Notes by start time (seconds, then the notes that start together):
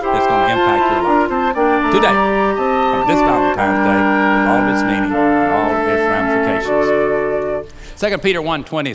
0.00 E4 G4 C5 G5
0.51 F4 A5
0.78 E4
1.00 A#4 A#5
1.06 D4
1.28 C4 C5 A5
1.53 A#3 D4 D5 G5
1.81 A3 A#5
2.05 G3 G4
2.54 C4 D#5 A5
3.05 D4 F#4 D5
3.31 C5
3.56 G3 D4 A#4 G5
5.09 D3 A4 F5
5.60 A3 E5
6.14 C#4
6.60 D3 F#4 D5